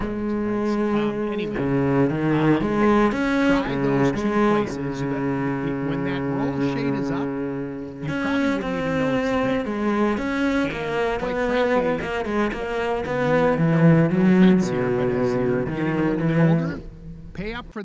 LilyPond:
\new Staff \with { instrumentName = "cello" } { \time 4/4 \tempo 4 = 115 gis2. cis4 | dis4 gis4 cis'4 cis4 | gis4 cis2.~ | cis2.~ cis8 cis'8~ |
cis'8 c'2 gis4 cis'8~ | cis'8 ais4 b4. ais8 gis8 | ais4 b4 e4 fis4 | b,2 dis4 e4 | }